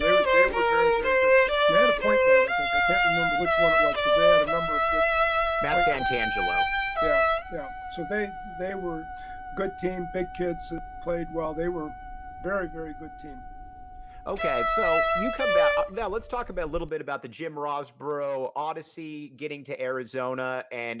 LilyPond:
\new Staff \with { instrumentName = "violin" } { \time 4/4 \tempo 4 = 121 d''8 c''8 ais'4 c''4 d''4 | c''4 f''2 e''4 | d''4 e''2~ e''8 f''8 | g''2 e''4 fis''4~ |
fis''1~ | fis''1~ | fis''1~ | fis''4 e''2 d''4 | }